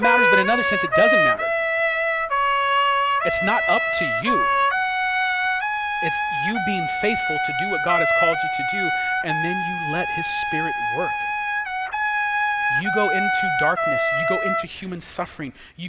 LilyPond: \new Staff \with { instrumentName = "trumpet" } { \time 4/4 \tempo 4 = 131 b'4 cis''4 dis''4 e''4~ | e''4 cis''2 e''4~ | e''4~ e''16 cis''4 fis''4.~ fis''16~ | fis''16 gis''2 fis''4.~ fis''16~ |
fis''4~ fis''16 e''4 fis''4.~ fis''16~ | fis''16 gis''2.~ gis''8.~ | gis''4. fis''8 gis''2 | fis''2 e''2 | }